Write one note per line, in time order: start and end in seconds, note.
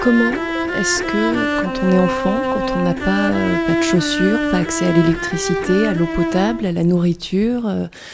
0.00 0.33 F4
0.35 0.68 E4
0.68 1.01 F4
1.03 1.34 E4
1.34 1.64 D4
1.64 2.96 C4
3.00 3.32 D4
3.32 3.97 E4
3.97 4.63 D4
4.65 5.14 E4
5.15 5.30 F4
5.30 5.63 G4
5.64 5.95 D4
5.95 6.61 E4